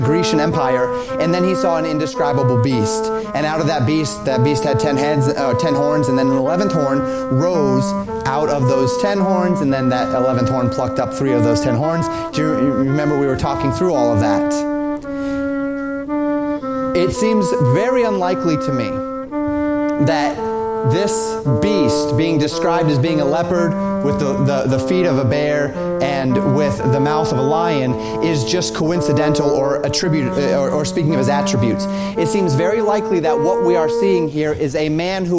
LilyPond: \new Staff \with { instrumentName = "bassoon" } { \time 4/4 \tempo 4 = 56 a8 b8 c'4 b8 a8 gis4 | a4 b4 c'4 g8 a8 | b8 g8 c'4. d'8 e'8 c'8 | f'8 e'8 d'4 cis'4 d'8 c'8 |
b4 c'4 d'4 a4 | d4 e8 f8 g4 c4 | f8 g8 a4 a,4 d4 | fis4 g4 a4 ais4 | }